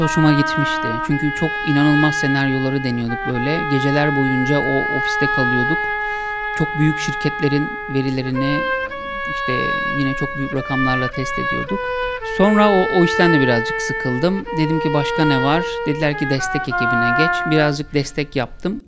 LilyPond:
\new Staff \with { instrumentName = "oboe" } { \time 4/4 \tempo 4 = 108 dis'2 gis'2~ | gis'4. g'8 gis'2~ | gis'1~ | gis'2. c''4 |
cis''2. d''4 | cis''4 b'4 a'2~ | a'2 ais'2~ | ais'4 gis'8 fis'8 f'2 | }